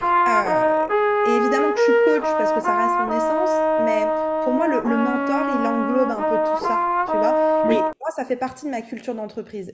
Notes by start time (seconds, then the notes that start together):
0.01 F4
0.46 D#4
0.89 G#4
1.76 A#4
2.21 D#4
2.64 F4
3.08 D#4
4.86 C#4
6.17 D#4
6.63 F4
7.07 D#4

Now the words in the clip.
Euh, et évidemment que je suis coach parce que ça reste mon essence, mais pour moi, le, mentor, il englobe un peu tout ça, tu vois. Et moi, ça fait partie de ma culture d'entreprise.